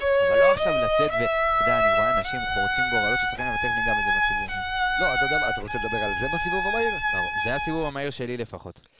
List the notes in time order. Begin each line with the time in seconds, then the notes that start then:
0.00 C#5
0.57 D#5
1.10 E5
2.23 F#5
3.38 G#5
4.48 F#5
5.67 G#5